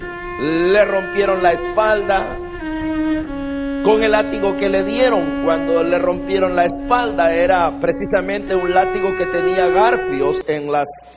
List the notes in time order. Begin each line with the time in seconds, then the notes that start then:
0.00 F4
2.60 D#4
3.26 C#4
8.47 F#4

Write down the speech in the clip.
le rompieron la espalda con el látigo que le dieron cuando le rompieron la espalda. Era precisamente un látigo que tenía garfios en las